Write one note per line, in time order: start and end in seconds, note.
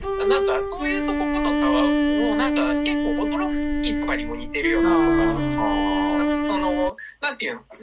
0.02 0.78 G4
0.78 4.62 D4
4.62 5.37 E4
5.37 6.90 D4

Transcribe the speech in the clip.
なんかそういうところとかは、もうなんか結構ホトロフスキーとかにも似てるよなとか、その、なんていうの、